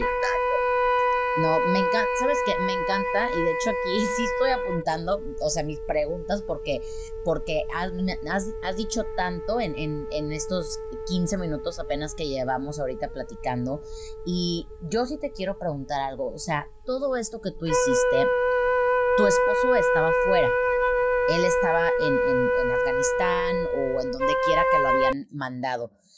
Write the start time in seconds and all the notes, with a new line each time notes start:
0.00 B4
4.82 A4
17.68 B4
24.19 C5